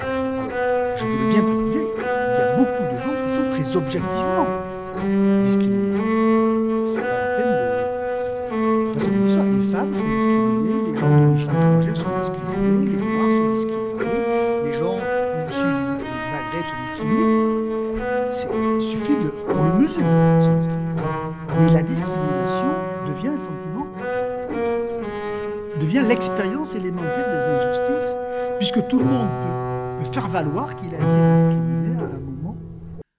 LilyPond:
\new Staff \with { instrumentName = "double bass" } { \time 4/4 \tempo 4 = 60 c'8 b8 a4 b4 c'4 | fis4 g4 a4 b4~ | b8 a8 g4 a4 d8 e8 | fis8 g8 a4 ais4 b8 cis'8 |
dis'4 a4 b8 a8 gis8 fis8 | e4 dis8 e8 fis2 | b8 ais8 gis4 fis4 b4~ | b4 b,2 e4 | }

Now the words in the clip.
Alors, je voudrais bien préciser, il y a beaucoup de gens qui sont très objectivement discriminés. C'est pas la peine de. Ne faut pas s'en ça. Les femmes sont discriminées, les gens d'origine étrangère sont discriminés, les Noirs sont discriminés, les gens issus du, Maghreb sont discriminés. Il suffit de. On le mesure, ils sont discriminés. Mais la discrimination devient un sentiment devient l'expérience élémentaire des injustices, puisque tout le monde peut, peut faire valoir qu'il a été discriminé à un moment